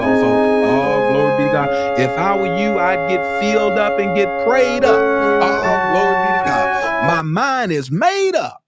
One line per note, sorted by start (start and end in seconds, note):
0.00 0.82 C4
0.00 0.81 D#4
0.00 0.83 G#4
0.00 1.60 G#5
0.81 1.60 G#3
0.81 4.80 G#4
0.81 1.62 C5
1.60 4.80 C#4
1.60 7.02 C#5
1.60 4.81 F5
4.80 5.19 A3
4.80 5.60 C#4
4.80 5.63 F#5
5.19 5.59 G#3
5.63 6.43 F#3
5.63 6.83 F#4
5.63 6.43 A5
6.43 7.20 C#4
6.43 7.20 G#5
6.83 7.20 E4
7.02 7.20 B4